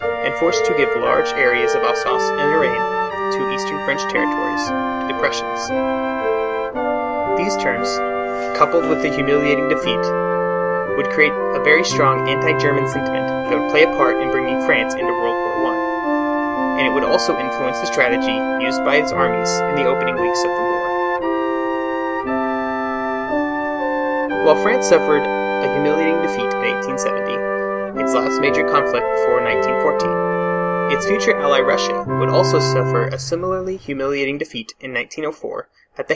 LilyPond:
<<
  \new Staff \with { instrumentName = "trumpet" } { \time 4/4 \tempo 4 = 58 f''4 g''4 a''4 ais''4 | a''8 g''2 f''4.~ | f''8 e''4 d''2 c''8~ | c''8 g''2 a''4.~ |
a''8 g''4. f''4. a''8~ | a''8 ais''4 a''2 g''8~ | g''2 d''4 e''8 d''8 | e''4 d''2 c''4 | }
  \new Staff \with { instrumentName = "horn" } { \time 4/4 d''1~ | d''4. c''4 d''4.~ | d''4 c''4. b'4 g'8~ | g'8 c''2. d''8~ |
d''4. c''2~ c''8~ | c''4. e''4 d''8 c''8 b'8~ | b'2. g'4 | c''2 b'4 g'4 | }
  \new Staff \with { instrumentName = "trombone" } { \time 4/4 ais'2 a'4 g'4 | f'4. e'4 d'4 g'8~ | g'4. a'4 g'8 f'8 e'8~ | e'4 f'8 g'8 e'8 f'4.~ |
f'4. e'4 a'4 f'8~ | f'8 g'2 fis'4 d'8~ | d'4. g'4. e'4 | a'2 g'8 f'8 e'4 | }
  \new Staff \with { instrumentName = "tuba" } { \time 4/4 ais8 a8 ais8 a8 g8 fis8 g4 | d'8 c'8 ais8 c'8 a8 b8 g8 b8~ | b8 c'4 f4 g4 c8~ | c8 c'8 d'8 e'8 c'8 f'8 e'8 d'8 |
c'8 ais4 c'4 f4 f'8~ | f'8 e'4 c'4 d'4 g8~ | g2. c'8 b8 | a8 g8 f4 g4 c4 | }
>>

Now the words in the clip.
and forced to give large areas of Alsace and Lorraine, two eastern French territories, to the Prussians. These terms, coupled with the humiliating defeat, would create a very strong anti-German sentiment that would play a part in bringing France into World War I, and it would also influence the strategy used by its armies in the opening weeks of the war. While France suffered a humiliating defeat in 1870, its last major conflict before 1914, its future ally Russia would also suffer a similarly humiliating defeat in 1904 at the